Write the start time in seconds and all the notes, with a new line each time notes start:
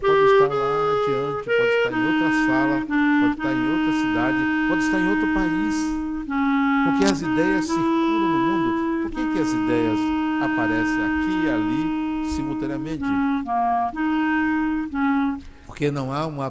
0.02 G4
0.48 G#4
1.46 A#4
1.90 D#4
2.86 D4
3.37 D#4
6.26 C#4
7.19 D#4
7.66 E4
9.12 D#4
12.97 C#4
13.43 A#3
13.92 D#4
14.89 C#4